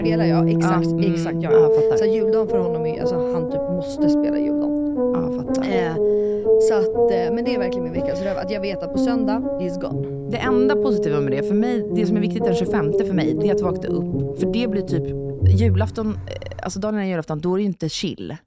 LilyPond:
\new Staff \with { instrumentName = "tuba" } { \time 4/4 \tempo 4 = 121 e2. a4~ | a4 ais4 b4 cis'4 | d'2 b4 c'8 ais8 | gis4 a4 ais4 b4 |
cis'2 c'4 cis'4 | cis4 gis2. | f4 ais8 gis8 g8 dis8 gis8 fis8 | f8 cis8 fis4 cis4 fis,4 | }